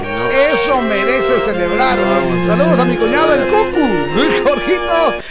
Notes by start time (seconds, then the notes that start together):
0.00 A#3 A#4 C#5 G5
0.73 C4 G4 C5 E5
1.15 A#3
1.50 G#3 F4 F5
1.88 G3
2.21 F3
2.28 G#5
2.96 A#3 D5
3.35 C4 C5
3.71 D4 A#4 A#5
4.09 C4 G#4
4.45 A#3 D5 G#5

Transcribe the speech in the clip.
Uy, no. Eso merece celebrar. Vamos a Saludos a, mi celebrar. cuñado el Cucu. Jorgito,